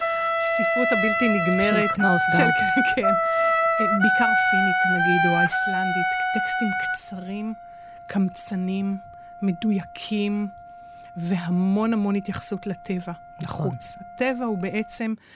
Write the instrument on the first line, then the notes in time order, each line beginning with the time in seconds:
trumpet
0.00 E5
1.98 F#5
3.02 E5
4.00 F#5
4.98 G5
5.50 F#5
7.00 F5